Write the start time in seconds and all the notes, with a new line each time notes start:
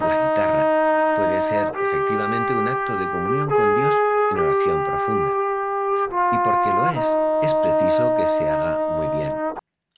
0.00 D#4
1.74 G4
3.50 G#4
4.35 G4
6.10 F4
6.94 D#4